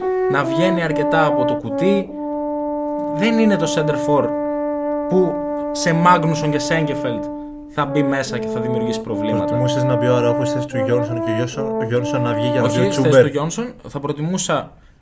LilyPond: \new Staff \with { instrumentName = "horn" } { \time 4/4 \tempo 4 = 146 fis'4 e'4 d'2 | cis'4 d'2.~ | d'1~ | d'1~ |
d'2. cis'4 | a2 d'2~ | d'2 c'8 d'8 e'4 | a4 d'2. | }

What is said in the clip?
να βγαίνει αρκετά από το κουτί. Δεν είναι το center for που σε Μάγνουσον και Σέγκεφελτ θα μπει μέσα και θα δημιουργήσει προβλήματα. Προτιμούσες να μπει ο Αραούχο στη θέση του Γιόνσον και ο Γιόνσον- ο Γιόνσον να βγει για να μπει ο Όχι, στη θέση Τσούμπερ; του Γιόνσον θα προτιμούσα.